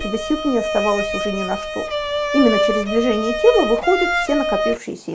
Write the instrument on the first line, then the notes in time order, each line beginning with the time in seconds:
violin
0.00 D#5
1.90 D5
2.86 D#5
3.83 F5
4.27 D#5